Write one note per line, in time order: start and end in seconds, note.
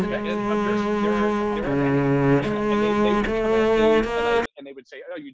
0.00 1.62 G#3
1.65 2.43 C#3
2.43 3.24 G#3
3.26 4.04 A3
4.04 4.44 A#3